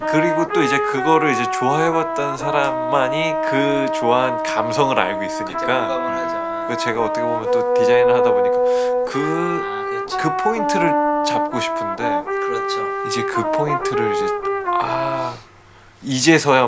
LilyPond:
\new Staff \with { instrumentName = "trombone" } { \time 4/4 \tempo 4 = 125 dis'4 gis'4 fis'2 | e'4 dis'2.~ | dis'2.~ dis'8 e'8~ | e'2~ e'8 dis'4 b8~ |
b2. g'4~ | g'4 fis'4 d'2 | e'4 d'8 g'2~ g'16 f'16 | dis'8 f'16 g'16 gis'4 g'8 f'8 e'4 | }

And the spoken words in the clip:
그리고 또 이제 그거를 이제 좋아해봤던 사람만이 그 좋아한 감성을 알고 있으니까. 그 제가 어떻게 보면 또 디자인을 하다 보니까 그그 아 그렇죠. 포인트를 잡고 싶은데 그렇죠. 이제 그 포인트를 이제 아 이제서야